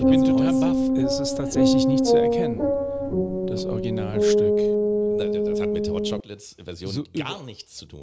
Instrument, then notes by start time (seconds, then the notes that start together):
tuba
0.00 C4
1.01 C#4
1.55 C4
2.05 A#3
2.59 C#4
3.10 F#3
4.11 G#3